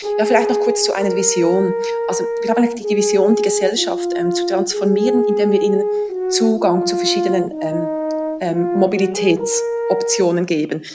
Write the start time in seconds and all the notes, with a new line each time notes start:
0.02 G#4
0.97 A#4
2.81 G#4
3.77 F4
4.70 G#4
6.09 F#4
6.55 F4
7.48 D#4
8.45 F4
8.90 F#4
9.13 G#4
9.39 A#4